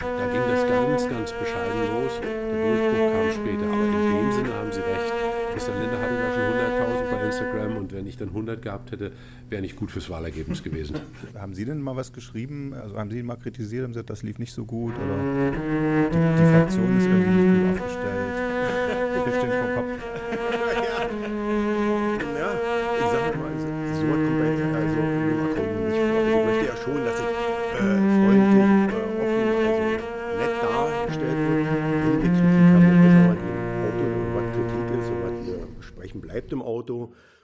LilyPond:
\new Staff \with { instrumentName = "cello" } { \time 4/4 \tempo 4 = 54 b4 ais4 a4 gis4 | ais4 b2 b,4~ | b,1~ | b,4. cis8 dis8 e8 fis4 |
b2 ais4 gis4 | ais4 dis2 a4 | ais4 g4 a4 ais4 | dis4 f4 ais,2 | }